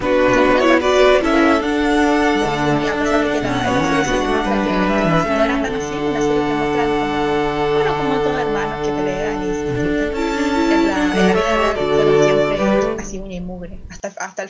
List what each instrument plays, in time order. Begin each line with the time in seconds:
0.00 cello B3, viola D4, violin F#4 B4
0.59 viola E4, violin C#5
0.79 viola F#4, violin B4 D5
1.20 cello C#4, viola E4, violin A4 E5
1.61 cello D4, viola D4, violin F#5
2.45 cello D3
2.82 cello D4
3.04 violin E5
3.26 violin F#5
3.44 cello C#4
3.64 cello B3, viola C#4, violin C#5
3.84 cello A#3
4.05 cello B3, viola D4, violin F#4
4.26 cello A3
4.44 cello G3, violin B4
4.69 cello F#3
4.87 cello G3, violin E5
5.05 cello E3
5.23 cello A3, viola C#4, violin A4
5.67 cello D3, viola D4, violin F#5
9.75 cello D4
10.12 cello C#4, viola E4, violin A5
10.35 viola D4
10.55 viola E4
10.93 cello D4, viola D4, violin F#5
11.12 cello F#3, viola A4, violin D5
11.34 cello A3, violin C#5 E5
11.55 viola G4
11.74 cello D3, viola F#4, violin A4 D5
12.56 cello G3, viola G4, violin B4
12.80 cello A3